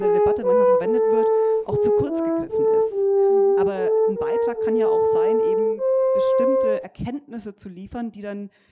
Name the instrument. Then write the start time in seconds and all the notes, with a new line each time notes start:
horn
0.00 G#4
0.42 B4
0.82 A4
1.68 G#4
2.06 E4
2.49 A4
2.90 G4
3.74 A4
4.15 A#4
4.54 A4
5.77 C5